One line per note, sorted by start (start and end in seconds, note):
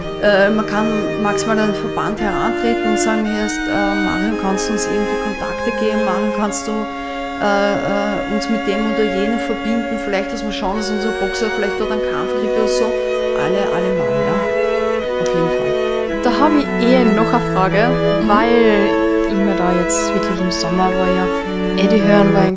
0.00 2.17 D#3
0.00 2.17 G4
0.00 4.27 A#4
0.00 2.14 D#5
2.17 3.25 D4
2.17 3.24 F4
2.17 3.23 F5
3.23 5.36 D#4
3.23 4.30 D#4
3.23 4.30 F#5
4.27 5.37 C4
4.27 5.34 G#4
4.27 6.45 G#5
5.36 6.44 G#3
5.36 10.72 G#4
5.36 6.43 C5
6.44 10.72 C#4
6.44 11.79 C#5
6.44 10.74 F5
10.73 11.80 A#3
10.73 13.94 F#4
10.73 11.81 F#5
11.79 12.88 B3
11.79 16.61 B4
11.79 13.95 D#5
12.88 13.95 A3
13.95 14.49 G#3
13.95 15.02 G#4
13.95 14.98 E5
14.50 15.03 A3
14.98 15.56 B3
14.98 16.05 D#5
15.05 16.07 F#4
15.56 16.10 A3
16.06 16.61 E4
16.06 17.67 E5
16.12 16.63 G#3
16.63 17.15 F#3
16.63 17.16 B3
16.63 17.71 A4
17.15 18.22 E3
17.15 21.44 E4
17.70 18.24 G#4
17.70 18.24 D5
18.24 19.85 A3
18.24 19.29 A4
18.24 19.32 C#5
19.29 20.37 B4
19.29 20.37 E5
19.85 20.38 G#3
20.37 20.92 A3
20.37 21.99 A4
20.37 21.45 C#5
20.93 21.44 C#4
21.44 21.98 F#3
21.44 21.98 D4
21.44 22.50 D5
21.98 22.50 E3
21.98 22.50 E4
21.98 22.50 G#4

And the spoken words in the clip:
ja. Äh, man kann maximal an den Verband herantreten und sagen, erst, äh, Marion, kannst du uns irgendwie Kontakte geben? Marion, kannst du äh, äh, uns mit dem oder jenem verbinden, vielleicht, dass wir schauen, dass unser Boxer vielleicht dort einen Kampf kriegt oder so. Alle, alle mal, ja. Auf jeden Fall. Da habe ich eher noch eine Frage, mhm. weil ich mir da jetzt wirklich im Sommer war ja Eddie Hören war in